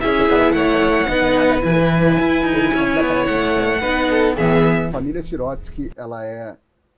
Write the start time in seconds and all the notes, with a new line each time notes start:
0.00 C#4 E4 G#4 E5
0.29 B3
0.51 A3 C#5 F#5
1.08 B3 D#4 B4
1.60 E3 E4 G#5
2.19 E4
2.44 D#4
2.72 C#4 C#5
3.00 B3
3.24 A3 F#5
3.80 B3 D#4 B4
4.10 A4
4.36 E3 B3 G#4 E5